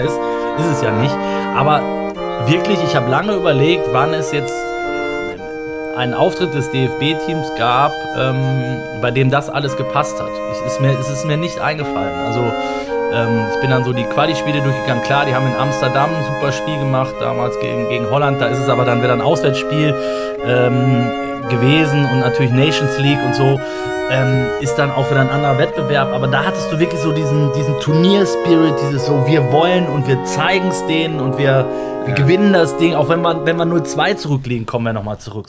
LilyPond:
<<
  \new Staff \with { instrumentName = "violin" } { \time 4/4 \tempo 4 = 56 ais'2 d''4 dis''4 | f''4 g''2.~ | g''4 dis''2 f''4 | g''4 gis''2. |
dis''4 f''4 dis''4 f''4 | g''4 gis''4 fis''4 f''4 | dis''2 cis''4 b'4 | ais'4 gis'2. | }
  \new Staff \with { instrumentName = "saxophone" } { \time 4/4 f'4 g'4 gis'4 ais'4~ | ais'1~ | ais'4 c''2 gis'4 | ais'4 c''2.~ |
c''4 cis''4 dis''4 cis''4~ | cis''4 dis''8 f''8 dis''4 d''4 | dis''8 cis''8 b'4 ais'8 gis'8 fis'4~ | fis'2 f'2 | }
  \new Staff \with { instrumentName = "horn" } { \time 4/4 d'4. dis'8 f'4 g'4 | f'4 dis'2.~ | dis'2. cis'4~ | cis'4 dis'2. |
gis'1 | ais'4 gis'8 f'8 fis'8 gis'8 ais'4~ | ais'4 gis'4 f'4 dis'4 | cis'4 dis'4 cis'2 | }
  \new Staff \with { instrumentName = "bassoon" } { \time 4/4 ais8 a8 g4 f4 dis4~ | dis8 d8 dis2.~ | dis4 gis2 cis'8 c'8 | ais4 gis2.~ |
gis4 cis'4 c'4 cis'4 | c'8 ais8 c'8 d'8 dis'4 ais8 gis8 | g4 gis4 ais4 dis8 f8 | fis4 c4 cis2 | }
>>